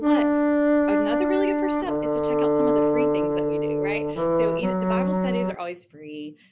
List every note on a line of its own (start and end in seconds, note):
0.00 1.85 D4
1.86 4.15 D3
4.15 4.61 E3
4.61 5.53 F#3